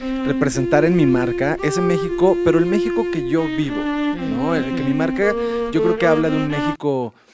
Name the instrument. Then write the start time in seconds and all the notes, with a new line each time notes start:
viola
0.00 C4
0.54 F4
1.58 G4
2.08 F4
3.37 D#4
3.68 D4
4.17 C4
5.21 A#3
5.73 A3
5.98 A#3
6.25 C4
6.50 D4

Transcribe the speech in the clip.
representar en mi marca ese México, pero el México que yo vivo, ¿no? Mm, El- que mi marca yo creo que habla de un México